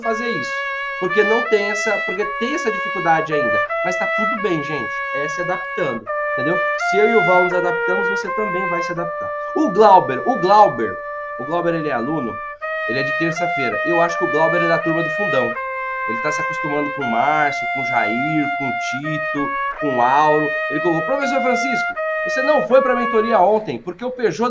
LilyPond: \new Staff \with { instrumentName = "trumpet" } { \time 4/4 \tempo 4 = 82 cis''4. d''8 e''4 cis''4~ | cis''8 d''8 e''4 cis''2~ | cis''16 d''4 f''4 ais'4 c''8.~ | c''16 d''2.~ d''8.~ |
d''4~ d''16 dis''4 f''8 dis''8 d''8.~ | d''16 dis''4 c''2 f''8.~ | f''2 dis''8 cis''8 dis''4~ | dis''4 f''4 dis''4 cis''4 | }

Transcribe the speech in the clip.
fazer isso, porque não tem essa, porque tem essa dificuldade ainda. Mas está tudo bem, gente, é se adaptando. entendeu? Se eu e o Val nos adaptamos, você também vai se adaptar. O Glauber, o Glauber, o Glauber ele é aluno, ele é de terça-feira. Eu acho que o Glauber é da turma do fundão. Ele está se acostumando com o Márcio, com o Jair, com o Tito, com o Auro. Ele colocou, professor Francisco, você não foi para a mentoria ontem, porque o Peugeot